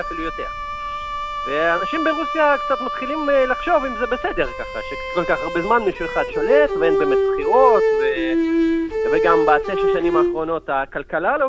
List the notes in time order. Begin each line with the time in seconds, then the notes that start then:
0.00 D5
4.44 C5
5.95 B4
6.32 A4
6.68 G4
7.41 A4
8.15 E4
8.91 A4
9.63 G4
10.01 F4